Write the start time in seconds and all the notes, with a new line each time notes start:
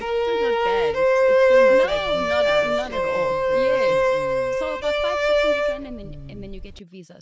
0.00 A#4
0.94 C5
1.87 D5
2.91 C5
4.81 D5